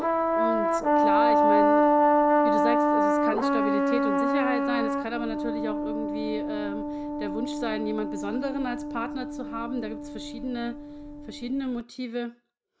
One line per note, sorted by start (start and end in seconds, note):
0.00 0.82 E4
0.82 3.36 D4
3.39 5.06 C#4
5.06 11.81 D4